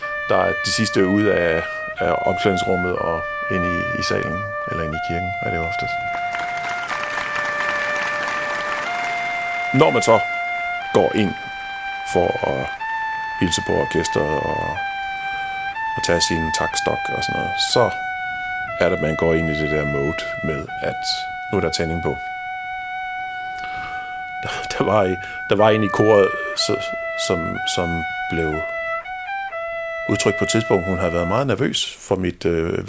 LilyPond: \new Staff \with { instrumentName = "trumpet" } { \time 4/4 \tempo 4 = 61 d''4 dis''4 f''4 d''4~ | d''4 f''2 d''4~ | d''4 f''2 g''4~ | g''4 a''2 g''4 |
a''4 g''4 fis''4 e''4~ | e''4 fis''2.~ | fis''2 d''4 e''4 | fis''4 e''8 fis''16 g''16 e''2 | }